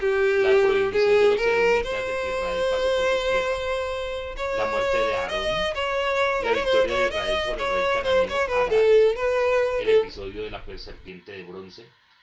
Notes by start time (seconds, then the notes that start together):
0.00 G4
0.92 G#4
1.37 A#4
1.83 C5
4.36 C#5
5.28 D#5
5.74 C#5
6.42 A#4
6.54 C#5
6.64 C5
6.88 C#5
7.10 D#5
7.58 C#5
8.03 C5
8.29 C#5
8.48 B4
8.70 A4
9.15 B4
9.84 A4